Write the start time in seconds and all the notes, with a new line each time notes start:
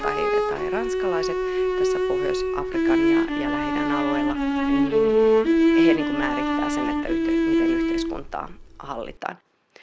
0.00 G#4
0.57 F#4
2.73 E4
3.28 D4
4.35 C#4
4.91 A3
5.45 E4
5.98 D4
7.07 E4